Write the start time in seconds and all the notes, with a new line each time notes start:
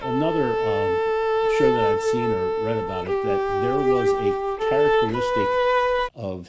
0.00 A4
3.06 G4
4.58 A4
5.13 B4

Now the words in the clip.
another um, show that I'd seen or read about it that there was a characteristic of